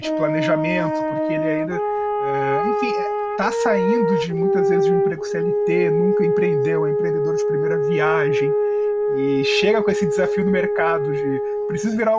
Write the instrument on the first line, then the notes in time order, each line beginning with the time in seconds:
horn
0.02 D#4
1.69 G#4
3.42 A#4
4.28 G4
5.17 G#4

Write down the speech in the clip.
de planejamento, porque ele ainda, é, enfim, está saindo de muitas vezes de um emprego CLT, nunca empreendeu, é empreendedor de primeira viagem e chega com esse desafio no mercado de preciso virar